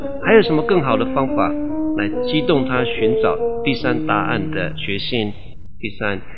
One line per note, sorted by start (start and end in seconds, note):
0.00 0.21 C#4
0.22 0.43 C4
0.43 0.85 A#3
0.87 1.27 C4
1.27 1.68 D4
1.68 2.11 D#4
2.13 2.53 B3
2.53 2.74 C4
2.75 2.96 A#3
2.98 3.37 A3
3.37 3.80 A#3
3.80 4.64 D#3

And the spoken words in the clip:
还有什么更好的方法来激动他寻找第三答案的决心？第三，